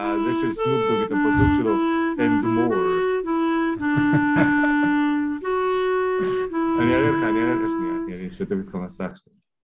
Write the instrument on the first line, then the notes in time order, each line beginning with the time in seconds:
clarinet
0.00 E4
0.55 A4
1.09 D4
1.63 E4
2.15 D4
2.42 E4
2.69 F#4
3.23 E4
3.78 D4
5.41 F#4
6.49 E4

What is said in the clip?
זה של סנופ דוג, את הפרצוף שלו, and more. אני אראה לך, אני אראה לך שנייה, אני אשתף איתך מסך שלי.